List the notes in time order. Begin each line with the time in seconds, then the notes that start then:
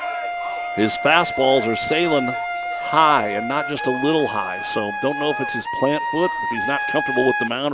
0.00 F5
3.75 G#5
5.64 A#5
6.55 G#5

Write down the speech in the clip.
His fastballs are sailing high and not just a little high. So don't know if it's his plant foot, if he's not comfortable with the mound